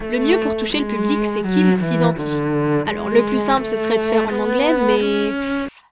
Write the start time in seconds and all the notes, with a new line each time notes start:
0.00 A3
0.72 G#3
1.44 F#3
1.80 E3
2.17 D3
2.85 G#3
3.57 A3
4.30 B3
5.00 C#4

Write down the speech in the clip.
Le mieux pour toucher le public, c'est qu'il s'identifie. Alors, le plus simple, ce serait de faire en anglais, mais...